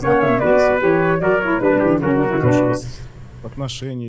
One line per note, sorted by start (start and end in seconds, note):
0.00 0.43 A#3
0.00 0.40 C#4
0.00 0.40 C#5
0.00 0.20 F#5
0.20 0.39 E5
0.39 0.82 B3
0.39 0.79 F#4
0.39 1.20 B4
0.39 0.79 D5
0.79 1.20 E3
0.79 1.19 G4
0.79 1.20 C#5
1.19 1.60 F#3
1.19 1.39 F#4
1.19 1.62 A#4
1.19 1.40 D5
1.40 1.61 E4
1.40 1.59 C#5
1.59 1.81 G3
1.59 2.01 D4
1.59 1.99 B4
1.59 1.79 B4
1.79 2.00 E3
1.79 1.99 G4
2.00 2.40 F#3
2.00 2.17 C#4
2.00 2.81 F#4
2.00 2.41 A#4
2.17 2.27 D4
2.30 2.40 E4
2.41 2.82 B2
2.41 2.83 D4
2.41 2.81 B4